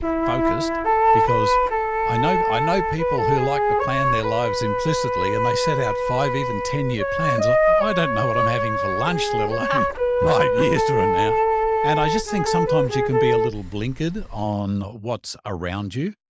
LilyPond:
\new Staff \with { instrumentName = "flute" } { \time 4/4 \tempo 4 = 142 e'2 a'4 b'4 | a'2. b'8 a'8 | gis'4 cis''4 b'2~ | b'1~ |
b'8 cis''4 dis''4 cis''4.~ | cis''4. gis'4 cis''4 b'8~ | b'4. a'2~ a'8~ | a'4 gis'8 a'8 b'8 gis'8 a'4 | }